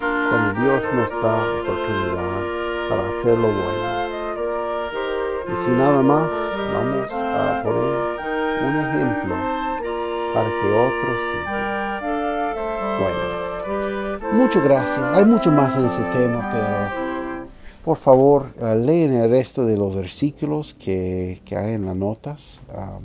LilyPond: <<
  \new Staff \with { instrumentName = "flute" } { \time 4/4 \tempo 4 = 110 ais'4. c''8 d''4 c''4 | d''2 c''4 f''8 dis''8 | d''4 c''2 d''4 | dis''4 f''4 d''4 g''4~ |
g''4 a''4 ais''2~ | ais''4 g''4 f''4 e''4 | d''2 c''4 d''4 | e''4 d''2 c''4 | }
  \new Staff \with { instrumentName = "oboe" } { \time 4/4 f'4 g'8 a'8 ais'4 c''4 | ais'2 c''2 | ais'2 a'4 ais'4~ | ais'4 c''4 ais'2~ |
ais'4 c''4 d''2~ | d''2. c''4~ | c''4 b'4 a'4 g'8 f'8 | e'4 a'4 g'2 | }
  \new Staff \with { instrumentName = "clarinet" } { \time 4/4 d'4 dis'4 f'2~ | f'1~ | f'4 g'4 f'2 | g'4 c'4 f'4 dis'4~ |
dis'2 f'2~ | f'4 ais'4 a'2~ | a'4 g'4 e'4 d'4 | c'2 b4 e'4 | }
  \new Staff \with { instrumentName = "bassoon" } { \time 4/4 ais4 dis4 ais4 a4 | ais2 a2 | ais4 dis4 f4 ais8 a8 | g4 a4 ais4 dis4 |
dis'8 d'8 c'4 ais2~ | ais4 g4 d'4 a8 g8 | f4 g4 a4 b4 | c'4 f4 g4 c4 | }
>>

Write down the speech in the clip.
cuando Dios nos da oportunidad para hacer lo bueno. Y si nada más, vamos a poner un ejemplo para que otros sigan. Bueno, muchas gracias. Hay mucho más en ese tema, pero por favor, uh, leen el resto de los versículos que, hay en las notas.